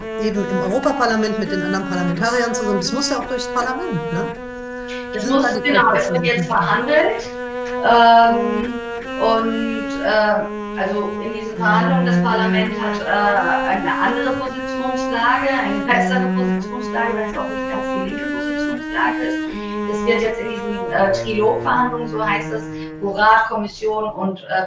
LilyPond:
\new Staff \with { instrumentName = "cello" } { \time 4/4 \tempo 4 = 83 a8 b8 cis'8 a8 d'8 cis'8 b4 | cis'8 b8 ais4 b2~ | b4 ais4 b4 ais8 gis8 | ais8 c'8 cis'4 gis2 |
f4 fis8 gis8 ais8 c'8 cis'4 | c'4 cis'4 fis4 gis4 | c'4 d'4 dis'4 gis4 | ais4 ais,4 dis2 | }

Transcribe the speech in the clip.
eben im Europaparlament mit den anderen Parlamentariern zusammen. Das muss ja auch durchs Parlament. Ne? Das, das muss, halt genau, das wird jetzt verhandelt. Ähm, und äh, also in diesen Verhandlungen das Parlament hat äh, eine andere Positionslage, eine bessere Positionslage, wenn es auch nicht ganz die linke Positionslage ist. Das wird jetzt in diesen äh, Trilogverhandlungen, so heißt es, wo Rat, Kommission und äh,